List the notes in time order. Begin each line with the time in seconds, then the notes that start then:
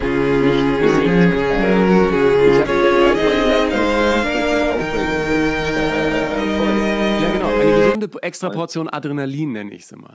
0.00 C#3 C#4 F4 G#4
0.79 D#3 F#4
1.04 F3 G#4
1.35 C#3
1.57 F#3 A#4
1.89 F#4
2.12 C#3 G#4
2.38 F4
2.64 C#4 F4 G#4 C#5
3.14 C4 D#4 D#5
3.70 G#3 C5 F5
4.22 A#3 D4 A#4
4.77 D#3 D#4 G5
6.35 G3 D#5
7.43 G#3 G#4 C5